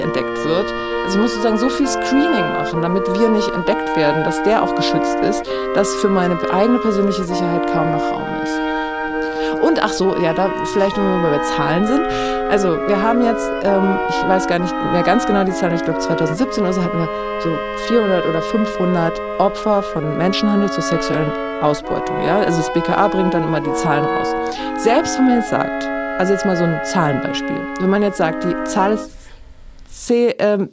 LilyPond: <<
  \new Staff \with { instrumentName = "flute" } { \time 4/4 \tempo 4 = 66 d''4. dis''8 f''4 d''4 | g''4 f''4 dis''2 | f''4 g''2 ais''4 | gis''4 fis''4 e''4 fis''4 |
gis''8 fis''8 e''4 dis''2~ | dis''2 e''2 | fis''4 gis''4 fis''4 gis''8 fis''8 | e''2 cis''4 dis''4 | }
  \new Staff \with { instrumentName = "oboe" } { \time 4/4 ais'2 c''4 ais'4~ | ais'2 c''2 | ais'2. dis''4~ | dis''2 cis''8 b'8 ais'4 |
dis''4 gis'8 ais'8 c''2~ | c''2 cis''2 | b'2 cis''4 gis'4~ | gis'1 | }
  \new Staff \with { instrumentName = "clarinet" } { \time 4/4 f'1 | dis'4 f'4 g'4 gis'4 | f'4 dis'2 fis'4 | dis'4 gis'2 fis'8 e'8 |
dis'4 e'8 fis'8 gis'2~ | gis'2. a'4 | fis'4 e'2 dis'4 | cis'2. dis'4 | }
  \new Staff \with { instrumentName = "bassoon" } { \time 4/4 ais,4 ais4 a4 ais4 | dis'4 d'4 c'2 | d'4 dis'4 dis4 dis'4 | b4 c'4 cis'4 dis'8 cis'8 |
c'4 cis'4 gis2~ | gis2 cis'2 | dis'4 e'4 ais4 c'4 | cis'2. c'4 | }
>>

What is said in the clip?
entdeckt wird. Also ich muss sozusagen so viel Screening machen, damit wir nicht entdeckt werden, dass der auch geschützt ist, dass für meine eigene persönliche Sicherheit kaum noch Raum ist. Und ach so, ja, da vielleicht, wenn wir bei Zahlen sind. Also wir haben jetzt, ähm, ich weiß gar nicht mehr ganz genau die Zahlen, ich glaube 2017 oder so hatten wir so 400 oder 500 Opfer von Menschenhandel zur sexuellen Ausbeutung. Ja, also das BKA bringt dann immer die Zahlen raus. Selbst wenn man jetzt sagt, also jetzt mal so ein Zahlenbeispiel, wenn man jetzt sagt, die Zahl ist ähm,